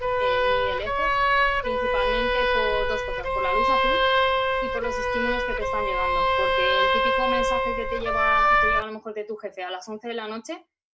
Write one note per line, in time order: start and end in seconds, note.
0.00 0.80 B4
0.85 1.63 C#5
1.63 3.23 B4
3.23 4.81 C5
4.81 5.60 B4
5.60 8.00 C5
8.04 8.82 D5